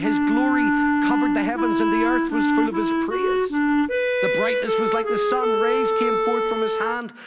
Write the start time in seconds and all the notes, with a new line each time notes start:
0.00 D4
1.54 E4
2.29 D4
2.70 E4
3.08 F#4
3.49 D4
3.88 B4
4.65 A4
5.04 G#4
5.39 A4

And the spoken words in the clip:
His glory covered the heavens, and the earth was full of his praise. The brightness was like the sun. Rays came forth from his hand